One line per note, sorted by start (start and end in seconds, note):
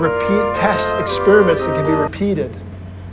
0.00 0.52 A#3
0.00 1.59 F4
0.00 0.53 A#4
0.00 0.55 D5
0.53 1.06 A3
0.53 1.05 C5
0.53 1.06 D#5
1.06 1.57 B3
1.06 2.07 G4
1.06 1.57 D5
1.57 1.82 C4
1.57 1.85 D#4
1.57 2.07 D#5
1.82 2.07 A#3
1.82 2.07 D4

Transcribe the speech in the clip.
repeat test experiments that can be repeated.